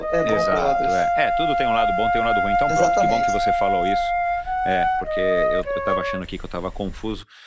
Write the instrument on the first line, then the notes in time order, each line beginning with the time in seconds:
flute
0.00 D#5
0.62 F5
4.44 F#5
5.03 D#5
5.64 C#5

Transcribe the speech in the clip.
é bom para outras. é. É, tudo tem um lado bom, tem um lado ruim. Então, pronto, que bom Exatamente. que você falou isso. É, porque eu, eu tava achando aqui que eu tava confuso.